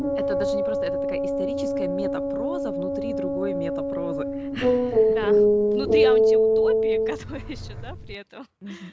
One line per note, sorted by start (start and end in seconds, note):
0.00 4.58 C#4
4.61 4.92 B3
4.92 5.22 A3
5.22 5.85 G#3
5.88 7.15 A3